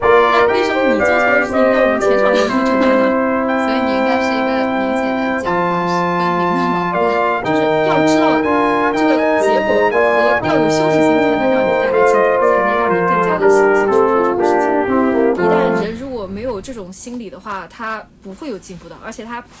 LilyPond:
<<
  \new Staff \with { instrumentName = "trumpet" } { \time 4/4 \tempo 4 = 121 d''4 g''4 f''4 dis''4 | d''4 c''2 g''4~ | g''2. a''4~ | a''2 f''4 g''4~ |
g''4 gis''4 g''8 gis''8 ais''4 | gis''4 g''2. | f''8 dis''8 d''4 c''4 ais'4 | a'4 g'2 f'4 | }
  \new Staff \with { instrumentName = "horn" } { \time 4/4 ais'4. c''8 d''4 c''4 | b'4 c''2.~ | c''1~ | c''2 d''4 ais'4~ |
ais'2.~ ais'8 c''8 | d''4 ais'2 c''4~ | c''4. ais'4 a'8 g'4~ | g'8 f'4 e'16 d'16 e'4 c'4 | }
  \new Staff \with { instrumentName = "trombone" } { \time 4/4 f'4 g'2.~ | g'4 e'2.~ | e'2. f'4~ | f'2. dis'4~ |
dis'4 f'4 dis'2 | f'4 dis'2. | f'2~ f'8. dis'16 d'4 | c'4 d'4 c'8 ais8 a4 | }
  \new Staff \with { instrumentName = "tuba" } { \time 4/4 ais4 dis'4 b4 c'4 | g4 c'2.~ | c'2. f4~ | f2 ais4 dis4 |
dis'4 d'4 dis'4 g8 gis8 | ais4 dis4 dis'8 d'8 c'8 ais8 | a4 ais4 f4 g4 | a4 ais4 c'4 f4 | }
>>